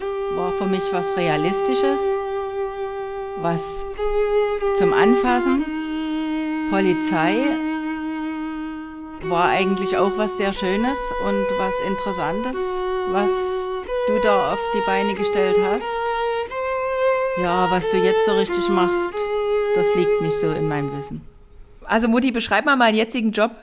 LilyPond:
\new Staff \with { instrumentName = "violin" } { \time 4/4 \tempo 4 = 91 g'1~ | g'2 gis'4 g'4 | f'8 dis'2.~ dis'8~ | dis'2 fis'2 |
b'2. fis'4~ | fis'4 b'4 ais'4 gis'4 | ais'4 c''4. ais'8 a'4 | f'4 gis'2. | }